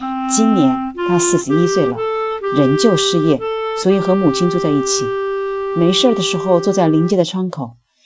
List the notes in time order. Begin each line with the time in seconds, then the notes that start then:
0.00 C4
0.95 F4
1.47 G4
1.94 A4
2.40 G4
3.37 A4
3.87 G4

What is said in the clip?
今年他四十一岁了，仍旧失业。所以和母亲住在一起，没事的时候坐在临街的窗口，